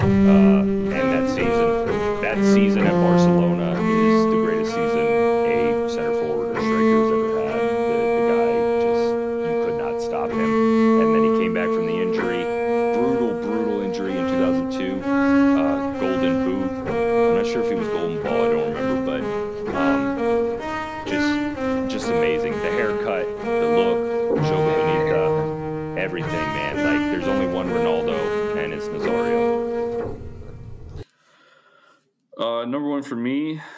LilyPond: \new Staff \with { instrumentName = "double bass" } { \time 4/4 \tempo 4 = 64 g4 c'8 ais8 gis8 g8 f4 | a4 ais2 a4 | ais2. a4~ | a4 ais2 c'4 |
cis'4 c'4 ais4 gis8 ais8 | c'8 gis8 cis'8 ais8 dis'8 d'8 c'8 ais8 | gis4 ais4 dis2 | dis'8 d'8 c'8 ais8 gis4 ais4 | }